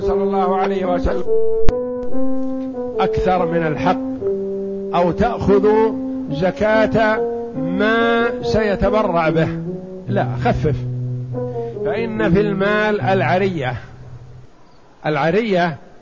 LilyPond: \new Staff \with { instrumentName = "tuba" } { \time 4/4 \tempo 4 = 143 g2 c'8 b8 a4 | b4 c'4. b8 a4 | b4 c'4 g2~ | g4 c'2 cis'4 |
c'4 ais4 c'4 cis'8 b8 | ais4 b4 e4 fis4 | b,2. b8 ais8 | gis8 fis8 e4 fis4 b,4 | }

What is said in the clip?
صلى الله عليه وسلم أكثر من الحق أو تأخذ زكاة ما سيتبرع به. لا خفف. فإن في المال العرية. العرية